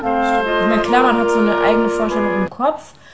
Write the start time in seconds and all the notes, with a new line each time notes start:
0.00 A3 C4 C5 F5
0.44 F4 D#5
0.83 A#3 A#4 D5
2.07 B3 G#4